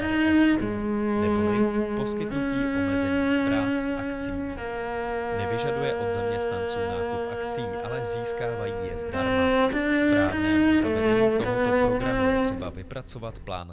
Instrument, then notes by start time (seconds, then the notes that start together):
cello
0.00 D#4
0.59 G#3
2.30 C#4
4.56 A#3
9.13 C4
9.72 D4
10.31 D#4
10.83 A3
11.44 B3
12.01 C4